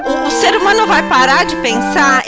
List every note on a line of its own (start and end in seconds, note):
0.00 0.28 C4
0.00 1.12 E4
0.00 1.67 C5
0.00 0.55 G5
0.28 0.56 A#3
0.57 0.84 A3
0.57 1.66 A5
0.84 1.12 G3
1.13 1.68 F3
1.13 1.39 F4
1.39 1.66 E4
1.66 2.20 G3
1.66 2.20 D4
1.66 2.20 B4
1.66 1.94 G5
1.97 2.20 F#5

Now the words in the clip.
O, o ser humano vai parar de pensar?